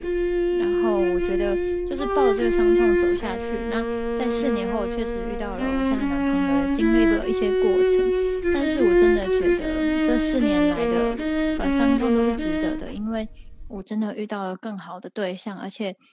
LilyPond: \new Staff \with { instrumentName = "viola" } { \time 4/4 \tempo 4 = 150 f'1~ | f'4 g'4 f'2 | ais1~ | ais2 c'4 cis'4~ |
cis'4 e'4 fis'2~ | fis'4 f'8 dis'8 f'4 fis'8 f'8 | dis'2 d'4 ais4 | dis'4 cis'4 ais4 dis'4 | }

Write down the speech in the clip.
然后我觉得就是抱着这个伤痛走下去。那在四年后，我确实遇到了我现在男朋友，也经历过一些过程，但是我真的觉得这四年来的呃伤痛都是值得的，因为。我真的遇到了更好的对象，而且